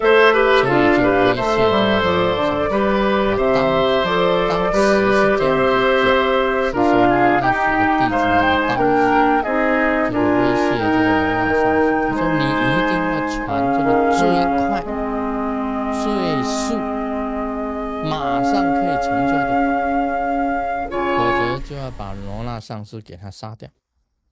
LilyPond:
<<
  \new Staff \with { instrumentName = "flute" } { \time 4/4 \tempo 4 = 89 e''4 f''4 e''4 d''4~ | d''4 e''4 d''2 | e''2 f''4 g''4 | f''8 g''16 gis''16 g''4 dis''4 gis''4 |
g''2 gis''2 | f''2 dis''2~ | dis''2. f''4~ | f''2. gis''4 | }
  \new Staff \with { instrumentName = "oboe" } { \time 4/4 c''8 b'8 a'8 b'8 c''2 | b'4 c''2 b'4 | c''2 ais'8 gis'8 g'4 | c''4 ais'4 gis'4 ais'4~ |
ais'2 c''2 | gis'1~ | gis'1~ | gis'2. cis''4 | }
  \new Staff \with { instrumentName = "clarinet" } { \time 4/4 a'8 g'8 f'8 g'8 a'2 | g'2 a'4 g'4~ | g'2 f'4 dis'4~ | dis'4 d'4 dis'4 f'4 |
dis'1 | cis'2 c'2~ | c'2. cis'4~ | cis'2. f'4 | }
  \new Staff \with { instrumentName = "bassoon" } { \time 4/4 a4 d'4 a8 g8 f8 d8 | g4 c4 f4 g4 | c'2 d'4 dis'4 | gis4 ais4 c'4 d'4 |
dis'4 dis4 gis2 | cis8 dis8 f8 cis8 gis2~ | gis2. cis'4~ | cis'2. cis4 | }
>>